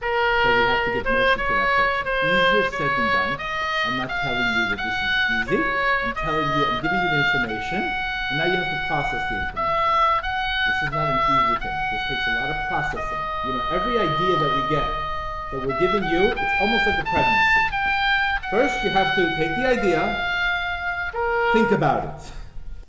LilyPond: \new Staff \with { instrumentName = "oboe" } { \time 4/4 \tempo 4 = 88 ais'4. c''8 cis''4 c''4 | cis''4 dis''4 f''4 fis''4 | cis''4 dis''4 f''4 fis''4~ | fis''2 e''4 fis''4 |
e''4 fis''2 dis''4~ | dis''2. e''8 fis''8 | g''4 a''4 g''4 fis''4~ | fis''4 f''2 ais'4 | }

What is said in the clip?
that we have to give mercy to that person. Easier said than done. I'm not telling you that this is easy. I'm telling you, I'm giving you the information, and now you have to process the information. This is not an easy thing. This takes a lot of processing. You know, every idea that we get, that we're giving you, it's almost like a pregnancy. First, you have to take the idea, think about it.